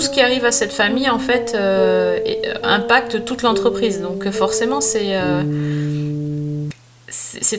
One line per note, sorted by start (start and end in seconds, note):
0.00 0.87 C#4
0.87 1.30 C4
1.30 1.74 A#3
1.75 2.60 A3
2.60 3.47 A#3
3.49 4.32 G3
4.32 5.19 A3
5.19 6.71 D3